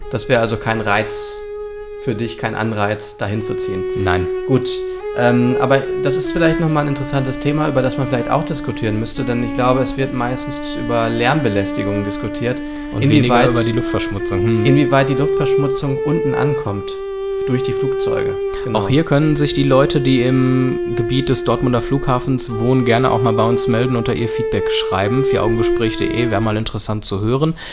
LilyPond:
\new Staff \with { instrumentName = "viola" } { \time 4/4 \tempo 4 = 72 gis'1 | fis'2 gis'4 fis'8 e'8 | d'2. cis'4 | d'1 |
e'4 f'4 g'4 a'4 | g'2. f'4~ | f'2. g'4~ | g'4 a'4 g'8 f'8 e'4 | }